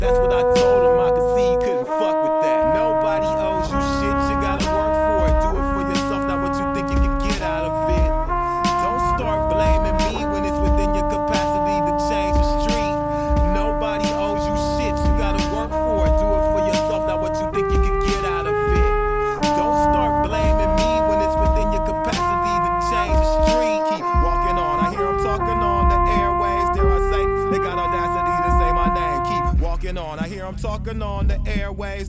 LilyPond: \new Staff \with { instrumentName = "trombone" } { \time 4/4 \tempo 4 = 65 b2 dis'2 | cis'4 dis'4 cis'2 | dis'4 f'4 dis'4 d'4~ | d'1~ |
d'4 dis'2 g'4 | gis'4 d'4 dis'2 | f'4 dis'4 f'4 g'8 f'8~ | f'4 g'4 f'2 | }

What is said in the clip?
That's what I told him. I could see he couldn't fuck with that. Nobody owes you shit, you gotta work for it. Do it for yourself, not what you think you can get out of it. Don't start blaming me when it's within your capacity to change the street. Nobody owes you shit, you gotta work for it. Do it for yourself, not what you think you can get out of it. Don't start blaming me when it's within your capacity to change the street. Keep walking on. I hear them talking on the airways. Dare I say, they got audacity to say my name. Keep walking on. I hear them talking on the airways.